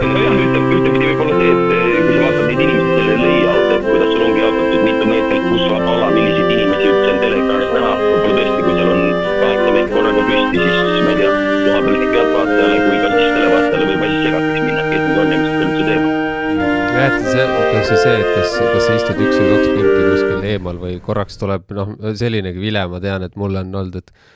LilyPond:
<<
  \new Staff \with { instrumentName = "clarinet" } { \time 4/4 \tempo 4 = 94 g'2 a'4 b'4 | c''4 d''4 c''2~ | c''4 d''2~ d''8 dis''8~ | dis''4. d''2 c''8~ |
c''8 d''2 dis''4 f''8~ | f''4. g''2~ g''8~ | g''2 f''4 dis''4 | f''8 dis''8 d''4 c''4 ais'4 | }
  \new Staff \with { instrumentName = "clarinet" } { \time 4/4 e'2 f'2 | g'4 f'4 e'2~ | e'4 a'8 g'2~ g'8~ | g'8 gis'2 g'8 f'8 dis'8~ |
dis'8 gis'4 g'2 c''8~ | c''8 ais'2.~ ais'8~ | ais'2. c''4~ | c''4 ais'4 g'2 | }
  \new Staff \with { instrumentName = "cello" } { \time 4/4 c'2. d'4 | c'4. b8 c'2~ | c'2~ c'8 b4 c'8~ | c'2~ c'8 b4 c'8~ |
c'8 f'8 dis'8 d'4 dis'4.~ | dis'8 d'4 dis'2~ dis'8~ | dis'2 f'4 g'4 | f'2 dis'4 d'4 | }
  \new Staff \with { instrumentName = "tuba" } { \time 4/4 c2 f4 e8 d8 | e4 f8 g8 a2~ | a8 f4 e8 f8 g4 c'8 | ais8 gis8 g8 f4 g4 gis8~ |
gis8 f4 g4 c'8 ais8 gis8~ | gis8 ais4 dis2~ dis8~ | dis4 dis'4 d'4 c'8 ais8 | a4 ais4 c'4 g4 | }
>>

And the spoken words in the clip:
nojah, ühte, ühtepidi võib olla see, et kui sa vaatad neid inimesi, selline layout, et kuidas sul ongi jaotatud, mitu meetrit, kus vaba ala, milliseid inimesi üldse on teleekraanis näha, võib-olla tõesti, kui seal on kaheksa meest korraga püsti, siis ma ei tea, koha peal nii pealtvaatajale kui ka siis televaatajale võib asi segaseks minna, kes need on ja mis nad seal üldse teevad mm. -hmm. jah, et see, kas või see, et kas, kas sa istud üks või kaks pinki kuskil eemal või korraks tuleb, noh, sellinegi vile, ma tean, et mul on olnud, et